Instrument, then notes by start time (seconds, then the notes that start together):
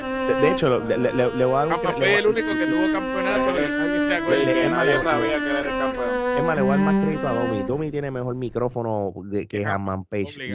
cello
0.00 C4
0.60 A#3
2.37 D#4
2.97 C4
3.57 D4
4.16 E4
4.74 F4
5.04 E4
5.34 D4
5.65 C4
5.95 B3
6.55 G3
7.12 C4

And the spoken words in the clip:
De, hecho, le, le, le, voy a dar un. fue el único que tuvo campeonato y nadie se acuerda. que nadie sabía que él era el campeón. Es más, le voy a dar más crédito a Domi. Domi tiene mejor micrófono de, que Hammond Page.